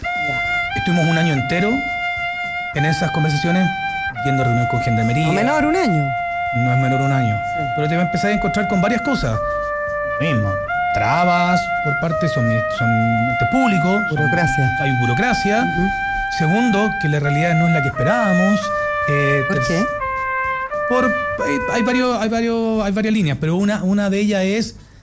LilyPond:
\new Staff \with { instrumentName = "trumpet" } { \time 4/4 \tempo 4 = 87 f''4 g''4 f''2 | g''2 f''2~ | f''1~ | f''4. d''2 f''8~ |
f''4. dis''4 f''4.~ | f''8 g''2.~ g''8~ | g''4 f''4 dis''4 d''4~ | d''4 c''4 d''4 b'4 | }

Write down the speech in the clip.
Ya. Estuvimos un año entero en esas conversaciones, yendo a reuniones con Gendarmería. No menor, un año. No es menor un año. Sí. Pero te vas a empezar a encontrar con varias cosas. Lo mismo. Trabas por parte, son, son entes públicos. son- Burocracia. hay burocracia. Segundo, que la realidad no es la que esperábamos. Eh, ¿Por qué? por hay, hay varios hay varios hay varias líneas pero una una de ellas es